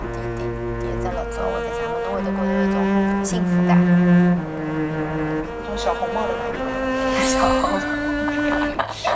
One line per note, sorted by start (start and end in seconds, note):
0.02 1.11 A#2
1.11 2.18 A#3
2.18 3.27 G3
3.30 4.36 F3
4.36 5.44 D#3
5.44 6.54 A#3
6.55 7.64 C4
7.64 8.73 D4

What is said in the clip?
点点点一只蜡烛或者啥么，侬会得觉着有一种幸福感。一种小红帽的感觉。小红帽，